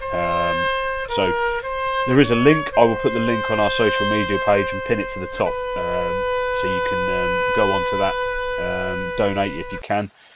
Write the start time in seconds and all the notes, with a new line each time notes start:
0.00 C5
1.08 A#4
1.62 C5
2.21 C#5
2.72 C5
5.44 B4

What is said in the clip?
Um, so there is a link. I will put the link on our social media page and pin it to the top, um, so you can um, go onto that, um, donate if you can.